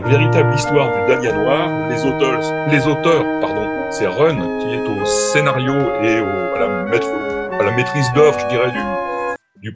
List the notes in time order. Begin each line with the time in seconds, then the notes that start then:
0.00 A#2 D4 F4 A#4
0.60 A#3 A#4 F5
1.23 D#3 D#4 G5
3.11 D#4
3.75 C#4
4.36 C4 G#4 G#5
4.97 G#3 G#4 C5
5.61 C#4 C#5 F5
6.57 B3
6.85 A3 C#4 F#5
7.20 G#3
7.49 F#3 F#4 A5
8.12 B3 D5 G#5
8.73 C#4 F4 C#5
9.05 B4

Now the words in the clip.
véritable histoire du Dahlia Noir. Les auteurs, les auteurs, pardon, c'est Run qui est au scénario et à, la maîtrise d'œuvre, je dirais, du,